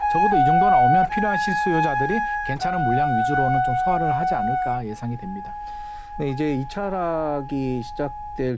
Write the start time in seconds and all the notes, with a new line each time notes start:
0.00 G#5
0.31 F#5
1.09 G#5
2.58 F#5
4.79 G#5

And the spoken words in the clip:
적어도 이 정도 나오면 필요한 실수요자들이 괜찮은 물량 위주로는 좀 소화를 하지 않을까 예상이 됩니다. 네, 이제 이차락이 시작될